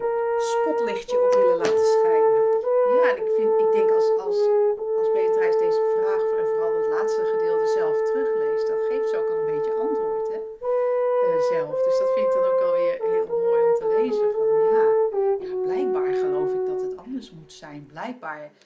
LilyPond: \new Staff \with { instrumentName = "horn" } { \time 4/4 \tempo 4 = 113 ais'2 b'4 a'4~ | a'4 b'4 a'2 | gis'4 a'2.~ | a'1~ |
a'1 | b'2 c''2~ | c''8 a'8 ais'4 a'8 gis'8 a'4~ | a'8 g'8 fis'2. | }